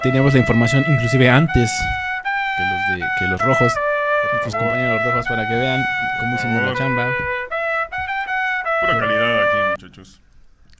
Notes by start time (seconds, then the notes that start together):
0.00 E5
1.47 F#5
2.24 G5
3.00 F#5
3.39 E5
3.75 D5
4.52 E5
5.25 F#5
6.73 B4
7.50 E5
7.91 F#5
8.07 G5
8.26 F#5
8.64 E5
9.01 D5